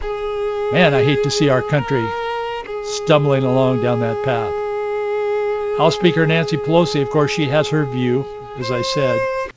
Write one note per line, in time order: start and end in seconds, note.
0.01 1.76 G#4
1.76 2.65 A#4
2.66 8.60 G#4
8.60 9.49 C5